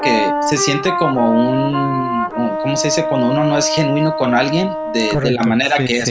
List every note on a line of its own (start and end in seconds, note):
0.00 0.55 D4
0.55 0.84 G4
0.85 1.14 F4
1.15 1.72 D#4
1.72 2.30 F4
2.30 5.18 D#4